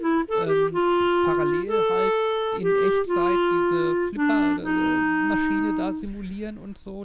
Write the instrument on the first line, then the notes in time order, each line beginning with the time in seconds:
clarinet
0.00 E4
0.28 A4
0.46 G4
0.72 F4
1.66 A4
2.61 G4
3.06 F4
4.13 D4
4.61 D#4